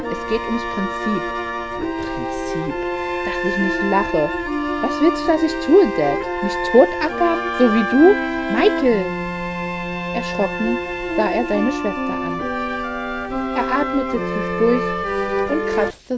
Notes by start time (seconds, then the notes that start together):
0.00 A#3 F4 D5 A#5
1.78 E4 G4 C5
2.68 F4 A5
3.56 E4
4.44 D4 D5 A#5
5.32 E4 G4 C5
6.21 F4 A5
7.08 A#3 D5 G5
7.95 C4 E4 C5
8.83 F3 F4 A5
10.62 F4
11.07 E4
11.50 D4 D5
11.94 C4
12.39 B3 G4 G5
12.83 F5
13.29 C4 C5 E5
14.14 F3 A4 D5
15.01 G3 G4 B4
15.47 F4 A4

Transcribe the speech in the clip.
es geht ums Prinzip. Prinzip, dass ich nicht lache. Was willst du, dass ich tue, Dad? Mich totackern, so wie du? Michael! Erschrocken sah er seine Schwester an. Er atmete tief durch und kratzte